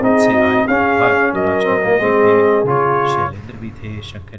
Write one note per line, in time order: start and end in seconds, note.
0.00 0.66 C4
0.00 0.68 D#4
0.00 0.31 G#4
0.00 0.67 D#5
0.31 0.64 F#4
0.67 1.33 C#4
0.67 1.63 C#4
0.67 1.33 G#4
0.67 1.33 F5
1.33 1.98 F#3
1.33 1.98 A#4
1.33 2.66 D#5
1.63 1.80 C4
1.83 1.99 A#3
1.98 2.63 G#3
1.98 2.65 C4
1.98 3.30 G#4
2.63 3.29 C#3
2.63 3.32 F4
2.63 3.34 C#5